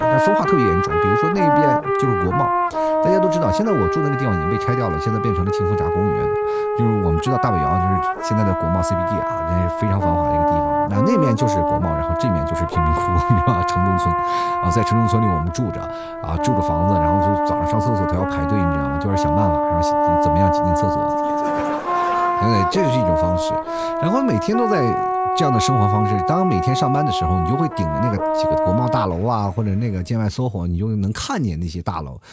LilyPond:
\new Staff \with { instrumentName = "trombone" } { \time 4/4 \tempo 4 = 66 dis'8 g'8 gis'8 d'8 g'8 f'8 dis'4 | g'2 gis'2 | fis'4 e'2 d'4 | c'8 d'8 e'4 f'2~ |
f'4 e'4 d'2 | cis'4 d'2. | f'4 dis'4 e'4 fis'4~ | fis'2~ fis'8 e'8 dis'4 | }